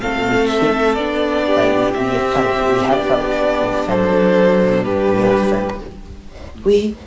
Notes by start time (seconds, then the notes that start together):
0.00 A3 C4 A4 F5
0.46 E5
0.94 B3 D4 D5
1.45 G4
1.94 C4 E5
2.89 B3 D4 D5
3.87 F#3 A4 C5
4.83 G3 G4 B4